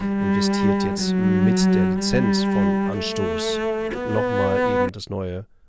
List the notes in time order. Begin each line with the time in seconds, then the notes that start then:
0.00 G3
0.98 F#3
1.96 G3
2.92 A3
3.93 B3